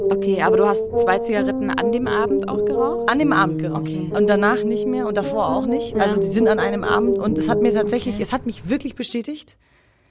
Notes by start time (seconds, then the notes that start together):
0.00 G3
0.44 A3
0.92 A#3
1.36 C4
1.79 A#3
2.05 G#3
2.26 G3
2.51 G#3
2.73 A#3
3.18 D#3
4.10 G#3
5.22 C#4
5.46 C4
5.68 A#3
5.92 G#3
6.12 G3
6.38 A3
6.58 A#3
6.82 G#3
7.03 G3
7.27 D#3
7.48 G#3